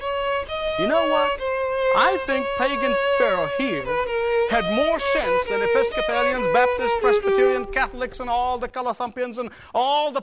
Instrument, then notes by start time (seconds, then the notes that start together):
violin
0.00 C#5
0.48 D#5
0.92 C#5
1.38 C5
2.27 C#5
3.84 B4
4.06 A#4
4.50 D#5
4.98 C#5
5.22 B4
5.45 A#4
5.91 D#5
6.12 C#5
6.37 B4
6.79 A#4
7.01 G#4
7.22 G4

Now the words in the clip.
You know what? I think pagan Pharaoh here had more sense than Episcopalians, Baptists, Presbyterian, Catholics, and all the Callithumpians and all the